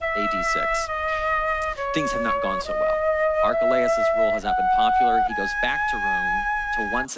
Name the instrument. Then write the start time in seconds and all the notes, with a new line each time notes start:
flute
0.00 E5
0.87 D#5
1.76 C#5
2.65 D#5
3.51 E5
4.42 F#5
5.28 G#5